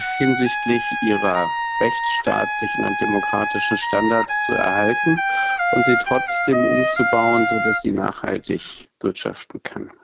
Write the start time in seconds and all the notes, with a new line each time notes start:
0.00 F#5
0.44 G#5
1.34 A#5
2.25 G#5
3.81 A#5
4.28 G#5
5.16 G5
5.58 F5
6.05 G5
6.27 F5
6.51 D#5
6.95 F5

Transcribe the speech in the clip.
hinsichtlich ihrer rechtsstaatlichen und demokratischen Standards zu erhalten und sie trotzdem umzubauen, sodass sie nachhaltig wirtschaften kann.